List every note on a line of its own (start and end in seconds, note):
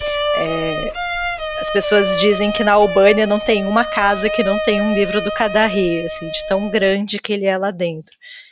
0.00 0.45 D5
0.45 0.91 D#5
0.94 1.38 F5
1.38 1.83 D#5
1.83 2.29 D5
2.29 2.75 D#5
2.81 3.24 D5
3.24 6.92 D#5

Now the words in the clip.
É, as pessoas dizem que na Albânia não tem uma casa que não tem um livro do Kadarri, assim, de tão grande que ele é lá dentro.